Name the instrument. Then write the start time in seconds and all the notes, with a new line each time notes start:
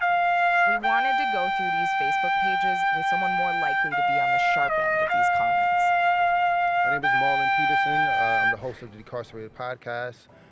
trumpet
0.00 F5
0.82 G5
3.91 F5
4.69 D#5
5.09 F5
7.02 G5